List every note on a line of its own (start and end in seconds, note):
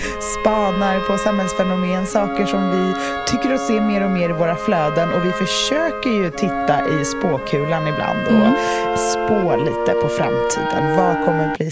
0.00 2.11 G#3
0.00 8.41 G#4
0.00 2.11 C5
0.00 2.12 D#5
2.11 3.16 C#4
2.11 4.21 C#5
2.11 4.20 F5
3.19 4.20 C#3
4.20 6.31 G#3
4.20 6.31 C5
4.20 6.30 D#5
6.31 7.37 C#4
6.31 7.36 C#5
6.31 6.85 F5
6.85 7.37 A#4
7.36 8.43 G#3
7.36 9.46 C5
7.36 8.43 D#5
8.41 9.46 A3
8.41 10.51 F4
8.41 9.48 F5
9.46 10.51 A#3
9.46 11.56 A#4
9.46 10.53 D5
10.52 11.56 D#3
10.52 11.04 D#4
10.52 11.56 G5
11.04 11.56 D4